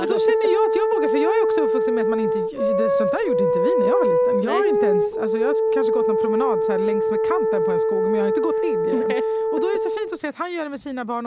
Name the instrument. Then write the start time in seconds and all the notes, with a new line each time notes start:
horn
0.00 A4
2.54 C#5
3.21 B4
4.46 G#4
5.11 A4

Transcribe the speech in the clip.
Och då känner jag att jag vågar, för jag är också uppvuxen med att man inte, det, sånt där gjorde inte vi när jag var liten. Jag har inte ens, alltså jag har kanske gått någon promenad så här längs med kanten på en skog men jag har inte gått in i den. Och då är det så fint att se att han gör det med sina barn